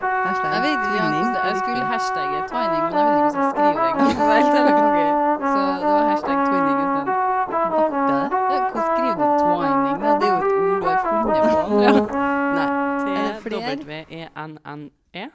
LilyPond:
\new Staff \with { instrumentName = "trombone" } { \time 4/4 \tempo 4 = 144 fis'1~ | fis'2 e'4 d'4 | cis'8 d'8 e'8 cis'8 d'2~ | d'4 cis'4 d'4 cis'4~ |
cis'4 fis'4 e'8 dis'8 cis'4 | fis'4 e'4 d'4 cis'4 | d'8 fis'8 g'4 fis'8 e'8 dis'4 | gis4 cis'2. | }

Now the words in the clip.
Hashtag Jeg vet ikke det, er Jeg skulle hashtagge twining, men jeg vet ikke hvordan jeg skriver det engang. Så det var hashtag twinning en stund. Ble det? det? Hvordan skriver du twining? da? Det er jo et ord du har funnet på, Andrea. Nei. Er? T-W-E-N-N-E.